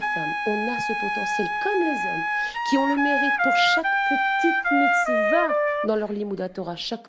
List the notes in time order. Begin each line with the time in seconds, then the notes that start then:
0.00 G#5
2.53 A#5
2.96 G#5
3.38 F5
3.83 G5
4.64 F5
5.05 D#5
5.48 D5